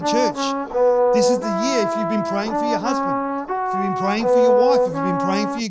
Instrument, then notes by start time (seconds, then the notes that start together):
trombone
0.00 D4
0.34 C#4
0.72 B3
1.41 E4
2.49 D4
2.81 C#4
3.48 F#4
4.21 B3
4.91 C#4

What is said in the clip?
to church. This is the year if you've been praying for your husband if you've been praying for your wife, if you've been praying for your